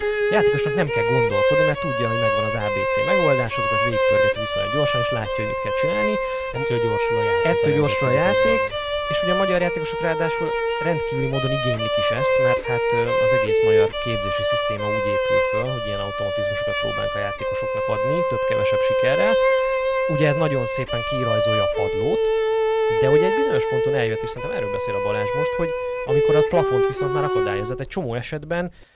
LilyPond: \new Staff \with { instrumentName = "violin" } { \time 4/4 \tempo 4 = 69 gis'4 ais'8 c''8 cis''4 c''4 | cis''8 c''8 d''4 c''4. ais'8~ | ais'4 c''4 d''4 ais'4~ | ais'4 dis''8 d''8 c''8 ais'8 c''8 a'8 |
d''4 c''4 d''2 | c''1 | d''4 a'2. | b'2 a'8 g'8 fis'4 | }